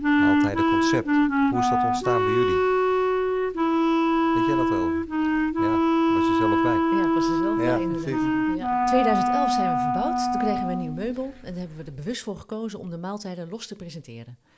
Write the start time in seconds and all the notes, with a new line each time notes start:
0.00 D4
0.52 E4
1.03 D4
1.28 C#4
1.51 B3
2.01 F#4
3.54 E4
5.06 D#4
5.52 E4
8.08 D#4
8.58 B3